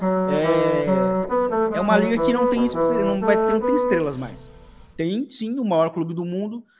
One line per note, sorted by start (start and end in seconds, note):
0.00 0.42 F#3
0.42 0.84 E3
0.86 1.28 F#3
1.28 1.49 B3
1.50 1.69 A3
1.69 1.88 G#3
1.88 2.10 F#3
2.15 2.33 E3
2.33 2.54 B3
2.54 2.73 B2
2.73 3.15 E3
3.20 3.60 A3
3.60 4.02 B3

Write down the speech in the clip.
É, é uma liga que não tem, não vai ter, não tem estrelas mais. Tem, sim, o maior clube do mundo,